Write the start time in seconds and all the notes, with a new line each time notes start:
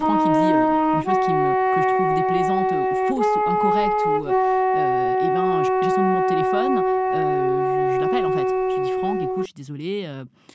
0.00 D#4
1.03 F#4
3.16 G#4
4.23 F#4